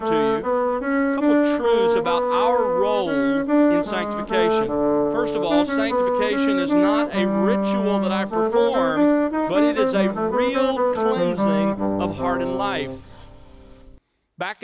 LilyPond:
\new Staff \with { instrumentName = "bassoon" } { \time 4/4 \tempo 4 = 148 a4 b4 cis'4 d'4 | ais4 b2~ b8 cis'8~ | cis'8 d'4 gis4 a4 d8~ | d4. d'8 cis'8 b4 cis'8~ |
cis'8 d'4 g2~ g8~ | g8 a8 ais8 c'8 d'4 dis'8 d'8 | c'8 g8 a8 b8 c'8 b8 a8 f8 | g4 g,4 c2 | }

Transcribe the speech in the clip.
to you. A couple of truths about our role in sanctification. First of all, sanctification is not a ritual that I perform, but it is a real cleansing of heart and life. Back